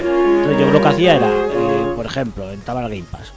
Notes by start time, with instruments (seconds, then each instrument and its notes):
0.00 cello A#3, saxophone C#4, viola F4, clarinet C#5
0.24 cello G#3
0.48 cello G3, saxophone D#4, viola A#4
0.74 saxophone F4
1.00 cello G#3, saxophone F#4, viola G#4, clarinet C5
1.47 cello C#3, saxophone F4, clarinet C#5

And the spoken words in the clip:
Entonces yo lo que hacía era, eh, por ejemplo, entraba al Game Pass.